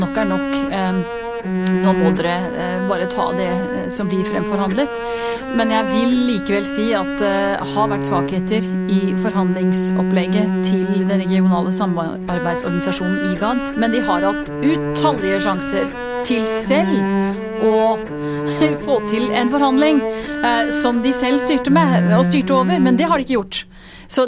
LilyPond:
\new Staff \with { instrumentName = "cello" } { \time 4/4 \tempo 4 = 83 cis'4 ais4 fis4 b4~ | b4. gis4 ais4 c'8~ | c'8 cis'2 cis4 fis8~ | fis1~ |
fis4 b8 cis'8 d'8 cis'8 d'4 | d4 d'8 cis'8 b8 a8 g4 | a4 d4 gis4 a4 | d'4 b4 f4 fis4 | }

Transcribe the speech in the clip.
nok er nok nå må dere eh, bare ta det eh, som blir fremforhandlet. Men jeg vil likevel si at det eh, har vært svakheter i forhandlingsopplegget til den regionale samarbeidsorganisasjonen IGAD. Men de har hatt utallige sjanser til selv å få til en forhandling som de selv styrte med og styrte over, men det har de ikke gjort. Så